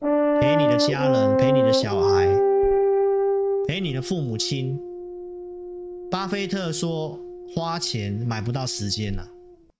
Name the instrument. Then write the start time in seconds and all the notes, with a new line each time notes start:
horn
0.02 D4
0.95 C4
1.88 G4
3.71 F4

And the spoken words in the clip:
陪你的家人，陪你的小孩，陪你的父母亲。巴菲特说：“花钱买不到时间呐。”